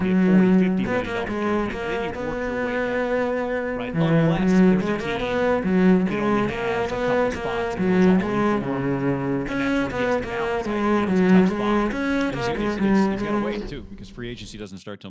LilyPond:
\new Staff \with { instrumentName = "cello" } { \time 4/4 \tempo 4 = 141 fis2 b8 ais8 gis4 | ais4 b2.~ | b4~ b16 e4 fis4 gis8 ais16~ | ais16 b4 fis4 gis4 ais8.~ |
ais16 b4 ais4 fis4 gis8.~ | gis16 cis2 cis'4 b8. | ais4 gis4 fis4 gis4 | cis'4 ais8 gis8 g4 gis4 | }